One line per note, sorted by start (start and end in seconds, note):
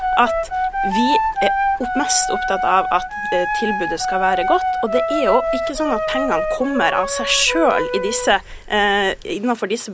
0.00 0.22 F#5
0.24 0.46 E5
0.48 0.70 F#5
0.72 0.90 G5
0.90 1.34 A5
1.35 1.79 G5
1.80 3.09 F#5
3.09 3.96 G#5
3.97 4.85 F#5
4.85 5.73 E5
5.74 6.59 D#5
6.59 7.46 C#5
7.46 8.34 B4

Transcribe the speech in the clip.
at vi er mest opptatt av at tilbudet skal være godt. Og det er jo ikke sånn at pengene kommer av seg sjøl eh, innenfor disse